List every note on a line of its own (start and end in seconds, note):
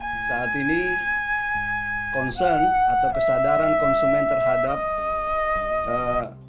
0.00 2.32 G#5
2.35 3.12 F#5
3.12 4.67 E5
4.67 6.23 D#5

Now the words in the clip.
saat ini concern atau kesadaran konsumen terhadap uh,